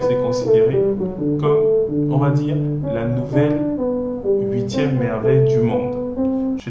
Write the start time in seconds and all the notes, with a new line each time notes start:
0.00 B3
0.45 A3
0.72 G3
0.98 F#3
1.17 D3
1.43 A3
1.88 D3
2.82 C#4
3.32 D4
3.77 B3
4.23 G3
4.73 C4
4.95 B3
5.21 A3
5.68 B3
6.16 C4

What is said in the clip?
c'est considéré comme, on va dire, la nouvelle huitième merveille du monde? Je